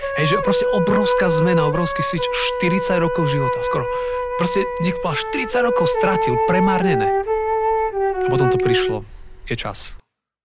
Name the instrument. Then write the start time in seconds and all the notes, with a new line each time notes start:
flute
0.00 C#5
0.43 B4
1.72 C#5
2.16 B4
5.08 A4
5.51 B4
5.94 A4
6.80 G4
7.25 A4
7.91 G4
8.13 F#4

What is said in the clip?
hej, že proste obrovská zmena, obrovský switch, 40 rokov života, skoro. Proste niekto 40 rokov stratil, premárnené. A potom to prišlo, je čas.